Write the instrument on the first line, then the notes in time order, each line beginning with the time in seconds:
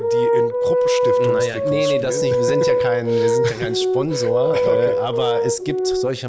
horn
0.00 A#4
0.50 B4
1.53 C#5
2.05 B4
3.03 A#4
3.56 F#4
4.08 B4
5.10 A#4
5.59 F#4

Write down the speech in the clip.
die in Krupp-Stiftungen naja, Trikots Nee, nee, das nicht. Wir sind ja kein, wir sind ja kein Sponsor, okay. äh, aber es gibt solche